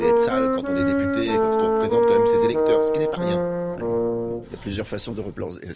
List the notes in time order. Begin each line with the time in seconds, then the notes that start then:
0.00 A#3
0.28 C4
0.61 C#4
1.27 A3
1.88 A#3
2.51 D#3
3.16 F3
3.77 A#2